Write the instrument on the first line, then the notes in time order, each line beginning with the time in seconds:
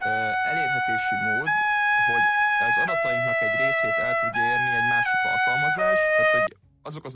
trumpet
0.00 F#5
1.45 G#5
2.87 E5
4.33 G#5
5.05 F#5
5.78 D#5